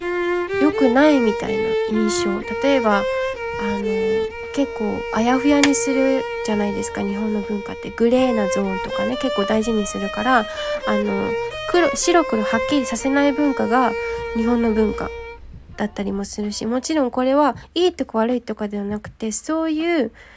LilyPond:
\new Staff \with { instrumentName = "violin" } { \time 4/4 \tempo 4 = 125 f'4 g'8 a'8 ais'4 a'4 | f'4 ais'4 c''4 ais'4 | a'4 ais'2.~ | ais'1~ |
ais'4 c''4 ais'8 c''8 d''4 | dis''2 d''8 c''8 ais'4 | dis''8 cis''8 c''2 ais'4~ | ais'1 | }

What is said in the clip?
良くないみたいな印象。例えばあの結構あやふやにするじゃないですか日本の文化ってグレーなゾーンとかね結構大事にするからあの黒白黒はっきりさせない文化が日本の文化だったりもするしもちろんこれはいいとか悪いとかではなくてそういう